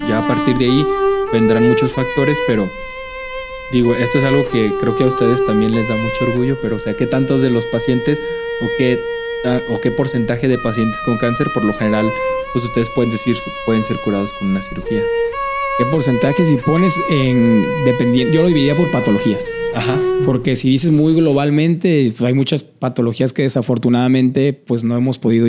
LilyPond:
\new Staff \with { instrumentName = "viola" } { \time 4/4 \tempo 4 = 94 d'4 g'4 a'4 b'4 | c''2 b'4 g'4~ | g'4 c''4 ais'2~ | ais'1~ |
ais'8 dis''2 c''4 cis''8~ | cis''2.~ cis''16 ais'8. | cis''4 b'4 cis''4 b'4~ | b'8 ais'8 b'4. ais'8 fis'4 | }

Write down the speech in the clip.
Ya a partir de ahí vendrán muchos factores, pero digo, esto es algo que creo que a ustedes también les da mucho orgullo, pero o sea, ¿qué tantos de los pacientes o qué o qué porcentaje de pacientes con cáncer, por lo general, pues ustedes pueden decir, pueden ser curados con una cirugía. ¿Qué porcentaje? Si pones en dependiente, yo lo dividiría por patologías. Ajá. Porque si dices muy globalmente, pues hay muchas patologías que desafortunadamente pues no hemos podido